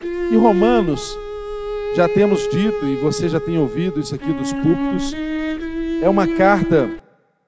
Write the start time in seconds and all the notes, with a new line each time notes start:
0.02 F4
0.92 G#4
4.21 C#4
5.12 D#4
5.59 E4